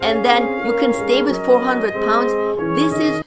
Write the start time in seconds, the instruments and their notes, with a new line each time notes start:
0.00 tuba C#4, trombone C#4, horn G#4, trumpet F5
0.29 tuba C4
0.64 tuba A#3, horn A#4
0.99 tuba G#3
1.27 tuba F#3, trumpet D#5
1.92 tuba G#3, trombone C4, horn G#4
2.57 tuba E3, trombone C#4, trumpet C#5
2.90 tuba D#3, trumpet D#5